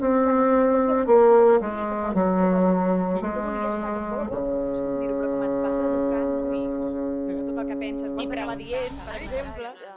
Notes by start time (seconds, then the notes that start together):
0.00 C4
1.06 A#3
1.60 G#3
2.14 F#3
3.20 G#3
4.31 C#3